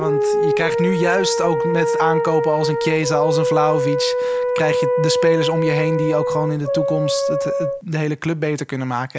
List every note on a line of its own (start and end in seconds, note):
0.00 0.60 G#4
0.60 3.00 A#4
3.01 6.61 B4
6.63 7.81 C#5